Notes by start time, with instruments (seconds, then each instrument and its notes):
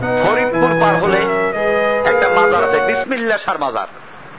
0.00 tuba B3, trombone D#4, horn B4, trumpet F#5
0.51 tuba E3, trombone E4, trumpet G#5
0.78 trombone D#4
1.03 tuba F#3, trombone C#4, horn A#4, trumpet F#5
1.27 trumpet E5
1.52 tuba G#3, trombone G#4, horn B4, trumpet D#5
2.05 tuba A#3, trumpet F5
2.29 tuba G#3
2.54 tuba A#3, trombone F#4, horn C#5, trumpet F#5